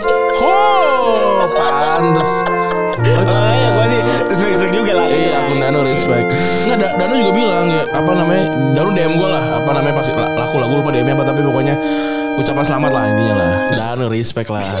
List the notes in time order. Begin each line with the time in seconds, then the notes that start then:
0.00 A3 F4 C5 F5
1.01 A#3 C#5
1.49 F#4 A#4
1.97 F3 C5
2.46 F4 A4
2.72 D#4
2.96 A#2 D4 F4 A#4
3.96 A#3
4.90 A3 C4 F5
5.91 F3 A4
6.89 A#3 D4 A#4
7.86 D#3 D#4 G5
10.84 D#4
11.80 D4
12.80 C4 C5 G#5